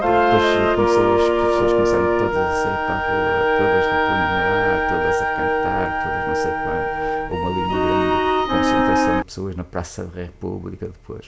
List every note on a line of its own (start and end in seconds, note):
0.00 0.75 A3
0.00 2.31 F4
0.00 0.77 C5
0.00 0.40 F5
0.40 0.76 D#5
0.75 1.52 A#3
0.75 7.69 A#4
0.75 2.29 D5
1.55 2.31 A#2
2.31 7.69 D#3
2.31 7.69 D#4
2.31 7.30 G5
7.30 8.46 A#5
7.69 8.47 D#4
7.69 8.46 F#4
7.69 9.22 D#5
8.46 9.22 C4
8.46 9.22 D#4
8.46 9.22 G#5